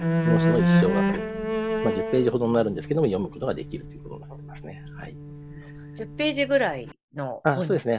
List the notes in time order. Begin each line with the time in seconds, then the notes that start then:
0.00 E3
0.58 F3
0.84 G3
1.16 A3
2.31 D3